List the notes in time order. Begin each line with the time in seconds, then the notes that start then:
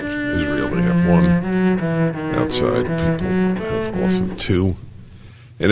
0.00 D4
0.71 F3
1.42 F#3
1.79 E3
2.13 D#3
2.49 B2
2.87 E3
3.20 F#3
3.58 A3
3.93 F#3